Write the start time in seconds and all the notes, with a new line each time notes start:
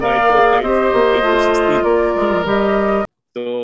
0.00 A#3 A#4 D5 F5
0.33 G#4
0.61 C4 G4 C5 D#5
0.92 A#3
1.21 A3 F4
1.83 A#3 A#4 D5
2.15 G#3
2.44 G3 G4 D#5